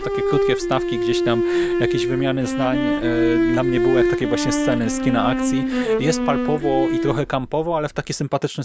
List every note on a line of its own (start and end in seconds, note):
0.00 0.59 G4
0.59 2.39 F4
2.42 2.71 C4
2.71 3.01 D4
3.01 3.61 E4
3.61 4.21 F4
4.21 4.81 D4
4.82 5.71 C4
5.71 5.84 B3
5.84 5.99 A3
5.99 6.59 B3
6.60 7.20 E4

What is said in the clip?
takie krótkie wstawki, gdzieś tam jakieś wymiany zdań dla mnie były jak takie właśnie sceny z kina akcji. Jest palpowo i trochę kampowo, ale w taki sympatyczny